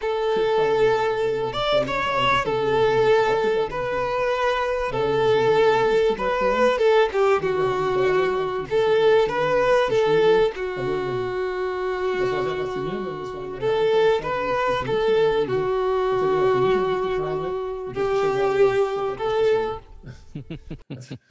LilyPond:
\new Staff \with { instrumentName = "violin" } { \time 4/4 \tempo 4 = 97 a'2~ a'8 d''8 cis''4 | a'2 b'2 | a'2 b'4 a'8 g'8 | fis'2 a'4 b'4 |
a'4 fis'2.~ | fis'2 a'4 b'4 | a'4 fis'2.~ | fis'4 g'2 a'4 | }